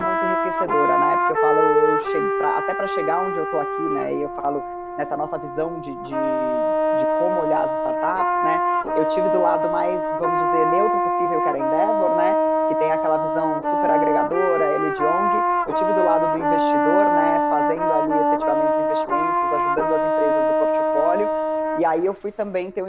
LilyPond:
\new Staff \with { instrumentName = "trombone" } { \time 4/4 \tempo 4 = 88 e'4 f'4 a'4 g'4~ | g'2 f'2~ | f'4 dis'2. | f'4 dis'2 f'4~ |
f'4 dis'2. | d'4 g'4 f'4 dis'4 | d'2 dis'8 d'8 dis'4 | f'4 dis'2. | }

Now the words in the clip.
muito enriquecedora, né? Porque eu falo, eu cheguei pra, até para chegar onde eu estou aqui, né? E eu falo nessa nossa visão de, de, de, como olhar as startups, né? Eu tive do lado mais, vamos dizer, neutro possível, que era a Endeavor, né? Que tem aquela visão super agregadora, ele de ONG. Eu tive do lado do investidor, né? Fazendo ali efetivamente os investimentos, ajudando as empresas do portfólio. E aí eu fui também ter um